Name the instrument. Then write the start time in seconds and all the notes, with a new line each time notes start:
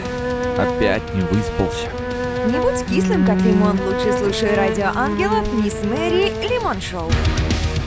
cello
0.00 B3
0.94 A#3
1.90 B3
2.86 F#3
3.76 B3
4.29 A3
4.76 G#3
5.67 A3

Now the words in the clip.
опять не выспался. Не будь кислым, как лимон, лучше слушай Радио Ангелов, Мисс Мэри, Лимон Шоу.